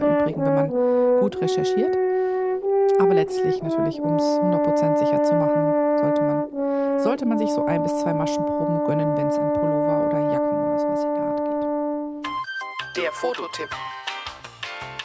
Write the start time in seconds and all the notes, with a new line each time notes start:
0.00 D4
0.35 C#4
0.67 B3
1.30 F#4
2.61 G4
3.26 F#4
3.60 E4
3.92 D4
6.50 C#4
7.18 D4